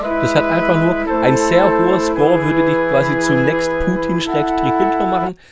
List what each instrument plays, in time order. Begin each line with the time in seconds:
0.00 bassoon G#3, clarinet E4, oboe B4, flute E5
1.05 bassoon A3, oboe A4, flute C5
2.14 bassoon E3, oboe G#4, flute B4
4.24 bassoon E4, oboe A4, flute F#5